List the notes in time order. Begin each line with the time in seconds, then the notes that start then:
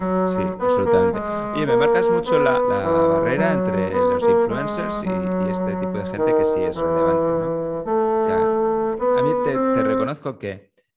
0.00 F#3
0.59 B3
0.84 A#3
1.12 G#3
1.66 A#3
2.25 B3
2.82 E3
3.36 F#3
3.91 B3
4.20 A#3
4.48 G#3
5.04 F#3
6.16 D#3
6.74 E3
7.85 A3
8.98 B3
9.52 C4